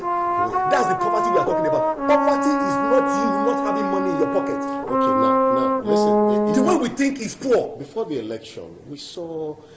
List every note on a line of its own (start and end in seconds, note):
0.00 0.48 F4
0.52 0.98 F#4
0.98 1.46 F4
1.48 1.97 D#4
1.97 4.87 C#4
4.88 5.83 C4
5.83 6.80 G#3